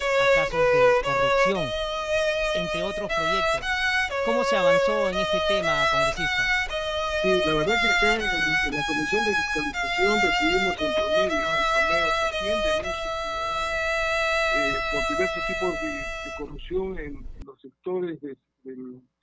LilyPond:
\new Staff \with { instrumentName = "violin" } { \time 4/4 \tempo 4 = 117 cis''4 b'4 cis''4 dis''4~ | dis''2 e''4 fis''4 | cis''2 dis''4 e''4 | fis''4 dis''2 f''4 |
fis''4 gis''2 f''4~ | f''4 dis''4 e''2 | dis''4 e''2.~ | e''1 | }